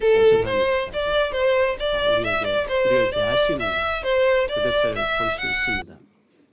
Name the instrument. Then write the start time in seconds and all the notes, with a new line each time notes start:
violin
0.00 A4
0.44 C5
0.93 D5
1.32 C5
1.79 D5
2.24 E5
2.44 D5
2.68 C5
3.12 D5
3.59 E5
4.03 C5
4.48 D5
4.95 E5
5.38 F#5